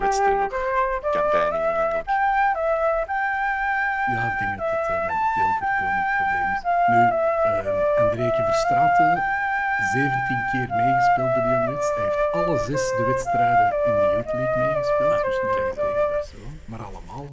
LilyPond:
\new Staff \with { instrumentName = "flute" } { \time 4/4 \tempo 4 = 118 g'4 c''4 d''4 e''4 | g''4 e''4 g''2~ | g''4 e''4 a''4 g''4~ | g''4 f''4 e''4 d''4 |
e''4 f''4 g''2~ | g''4 f''4 e''4 d''4~ | d''4 c''4 f''4 d''4 | dis''4 d''4 c''4 d''4 | }